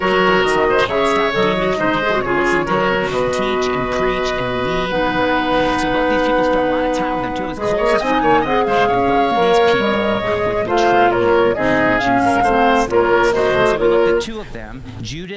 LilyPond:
<<
  \new Staff \with { instrumentName = "flute" } { \time 4/4 \tempo 4 = 135 cis''4 dis''4 e''4 dis''4~ | dis''4 cis''2 dis''4~ | dis''2. fis''4~ | fis''1~ |
fis''4 dis''4 gis''4 fis''8 f''8~ | f''2 dis''2 | f''4 cis''4 dis''4 f''4~ | f''4 cis''4 dis''4 cis''4 | }
  \new Staff \with { instrumentName = "oboe" } { \time 4/4 ais'4. c''8 cis''2 | c''4 gis'4 ais'4 b'4~ | b'1~ | b'1~ |
b'4. cis''8 dis''8 cis''8 dis''8 c''8 | cis''1 | c''4 ais'4 gis'4. ais'8 | c''4 ais'4 c''4 ais'4 | }
  \new Staff \with { instrumentName = "clarinet" } { \time 4/4 fis'2 gis'4 a'8 fis'8 | dis'8 gis'16 fis'16 f'4 fis'2~ | fis'2. dis'4~ | dis'1~ |
dis'4 gis'4 dis'4 gis'4~ | gis'4 ais'2 gis'4 | f'2 dis'4 cis'4 | c'4 f'4 fis'4 f'4 | }
  \new Staff \with { instrumentName = "bassoon" } { \time 4/4 fis4 dis4 cis4 fis4 | gis4 cis4 fis4 b,4~ | b,2. b4~ | b1~ |
b4 gis8 ais8 c'8 ais8 c'8 gis8 | cis'4 ais4 g4 gis4 | a4 ais4 c'4 cis'4 | a4 ais4. a8 ais4 | }
>>